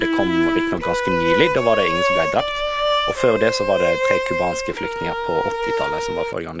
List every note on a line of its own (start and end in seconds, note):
0.00 0.78 E4
0.81 1.56 B4
1.56 2.35 C#5
2.39 3.15 D5
3.15 4.73 C5
4.75 6.33 A#4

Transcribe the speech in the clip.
Det kom riktignok ganske nylig. Da var det ingen som ble drept. Og før det så var det tre cubanske flyktninger på 80-tallet som var forrige gang